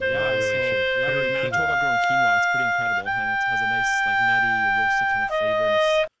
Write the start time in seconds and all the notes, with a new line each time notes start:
0.00 C5
1.51 F5
3.04 G5
5.29 D#5